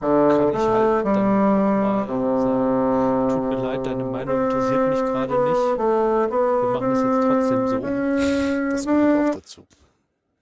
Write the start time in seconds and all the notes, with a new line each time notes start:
0.01 D3
0.52 A3
1.03 G3
2.06 C3
4.25 C4
5.28 B3
5.77 A3
6.29 B3
6.79 C4
7.81 C#4
8.85 D4